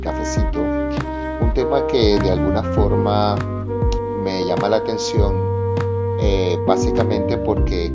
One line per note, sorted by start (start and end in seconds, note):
0.05 0.52 D#4
0.52 1.02 D4
1.02 1.54 D#4
1.57 2.09 D#3
2.09 2.35 D#4
2.35 2.61 D4
2.61 2.87 C4
2.87 3.13 A#3
3.13 3.65 G#3
3.66 7.68 A#3